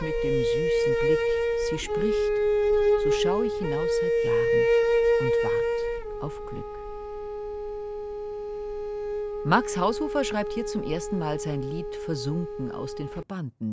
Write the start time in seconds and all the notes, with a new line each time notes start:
0.00 A#4
1.85 G#4
3.63 A#4
6.02 G#4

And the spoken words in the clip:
mit dem süßen Blick, sie spricht, so schau ich hinaus seit Jahren und wart auf Glück. Max Haushofer schreibt hier zum ersten Mal sein Lied Versunken aus den Verbanden